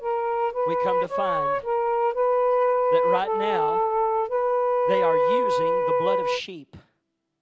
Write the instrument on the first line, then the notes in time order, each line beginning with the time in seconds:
saxophone
0.00 A#4
0.52 B4
1.07 C#5
1.62 A#4
2.13 B4
3.22 A4
4.29 B4